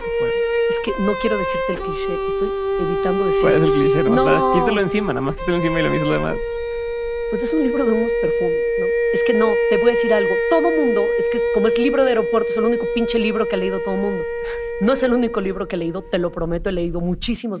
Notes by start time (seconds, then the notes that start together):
0.00 A#4
0.86 C5
1.78 G4
5.37 C5
6.29 A#4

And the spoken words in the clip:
que fuera. Es que no quiero decirte el cliché, estoy evitando decir. ¿Cuál es el cliché? No. Quítelo encima, nada más quítelo encima y lo mismo lo demás. Pues es un libro de unos perfumes, ¿no? Es que no, te voy a decir algo. Todo mundo, es que como es libro de aeropuerto, es el único pinche libro que ha leído todo mundo. No es el único libro que he leído, te lo prometo, he leído muchísimos